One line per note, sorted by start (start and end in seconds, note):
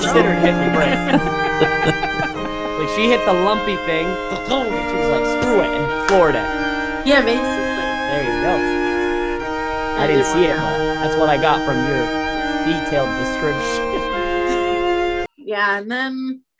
0.00 1.16 F3
0.00 1.17 D4
0.00 1.16 G#4
0.00 1.17 F5
1.16 2.34 D#3
1.16 4.70 D#4
1.16 2.33 G4
1.16 2.34 G5
2.34 4.70 G#3
2.34 4.68 C5
2.34 3.51 D#5
3.52 5.88 F5
4.68 5.87 A#3
4.68 5.87 D4
4.68 7.04 A#4
5.87 6.46 D#4
5.87 8.23 D#4
5.87 7.07 G5
6.47 7.03 D4
7.03 8.21 C4
7.03 8.22 C5
7.03 9.39 G#5
8.23 9.41 D4
8.23 9.41 F4
8.23 12.93 A#4
9.39 14.12 D#4
9.39 10.57 D#4
9.39 14.09 G5
10.57 11.75 D#3
11.75 12.34 D#4
12.37 12.95 D4
12.94 13.54 C4
12.94 15.26 C5
13.54 14.12 A#3
14.11 15.26 G#3
14.11 15.26 F4
14.11 15.26 F5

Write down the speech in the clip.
considered hitting the brake. Like she hit the lumpy thing, and she was like, screw it, and floored it. Yeah, basically. There you go. And I didn't see it, out. but that's what I got from your detailed description. yeah, and then